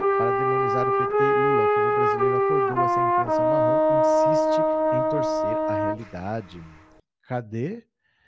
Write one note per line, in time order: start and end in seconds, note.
0.00 1.09 G4
1.09 2.18 G#4
2.18 2.72 G4
2.75 3.25 F4
3.25 5.98 D#4